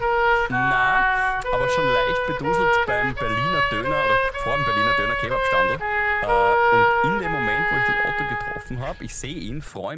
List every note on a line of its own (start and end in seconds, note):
0.00 0.48 A#4
0.51 1.44 F#4
1.44 2.40 B4
2.43 2.86 A#4
2.86 3.10 G#4
3.16 3.83 C#5
3.83 4.31 C5
4.33 5.29 C#5
5.29 5.77 C5
5.79 6.27 G#4
6.27 7.23 A#4
7.23 8.67 G#4